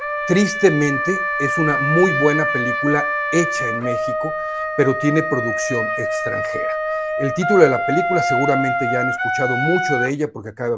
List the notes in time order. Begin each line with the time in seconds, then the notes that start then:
0.00 D5
3.81 D#5
7.40 F5
9.18 F#5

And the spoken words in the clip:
Tristemente, es una muy buena película hecha en México, pero tiene producción extranjera. El título de la película seguramente ya han escuchado mucho de ella porque acaba de